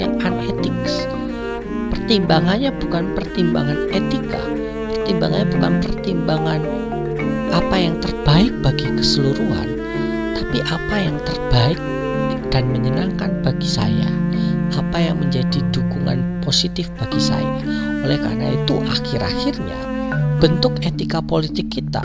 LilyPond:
\new Staff \with { instrumentName = "cello" } { \time 4/4 \tempo 4 = 92 ais4 c'4 ais8 gis8 g8 f8 | dis4 dis'8 d'8 c'8 ais8 a4 | f4 ais2 c'4 | ais4 dis'2 e'4 |
f'4 b4 c'4 c4 | f1~ | f2 c'4 d'4 | a4 b4 c'4 b4 | }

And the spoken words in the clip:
yang unetik. Pertimbangannya bukan pertimbangan etika, pertimbangannya bukan pertimbangan apa yang terbaik bagi keseluruhan, tapi apa yang terbaik dan menyenangkan bagi saya, apa yang menjadi dukungan positif bagi saya. Oleh karena itu, akhir-akhirnya bentuk etika politik kita